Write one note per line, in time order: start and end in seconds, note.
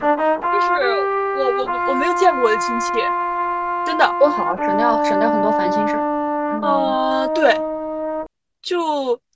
0.01 0.18 D4
0.18 0.38 D#4
0.43 0.81 F4
0.81 1.63 G4
1.66 4.56 F4
4.57 6.62 D4
6.62 8.26 D#4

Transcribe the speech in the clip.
就是我我我我没有见过我的亲戚，真的多好，省掉省掉很多烦心事儿。呃，对，就